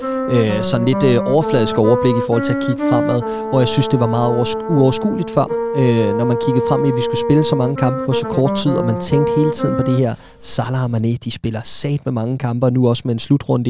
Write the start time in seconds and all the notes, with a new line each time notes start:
0.00 C4
0.47 F#3
0.90 G3
1.40 A3
1.81 B3
2.30 C#4
2.78 D4
3.19 A3
5.48 A#3
7.74 C4
8.10 A#3
8.22 A3
8.31 F3
8.43 G3
8.63 F3
9.09 A#3
9.57 C4